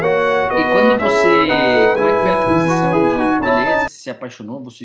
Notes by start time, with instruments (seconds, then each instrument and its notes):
0.00 tuba A#3, trombone F#4, horn C#5, trumpet F#5
0.49 tuba B3, horn B4, trumpet D#5
0.98 tuba C#4, trombone E4, horn G#4, trumpet E5
1.44 trombone D#4, horn B4, trumpet F#5
1.51 tuba B3
1.73 tuba A3
1.93 tuba G#3, trombone E4, trumpet G#5
2.21 tuba F#3
2.46 tuba E3
2.68 trombone F#4
2.92 tuba E4, trombone G#4
3.14 tuba D#4, trombone F#4
3.39 tuba C#4, trombone E4, horn C#5, trumpet A5
3.65 trombone D#4, horn D#5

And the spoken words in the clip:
e quando você, como é que foi a transição de, beleza, você se apaixonou, você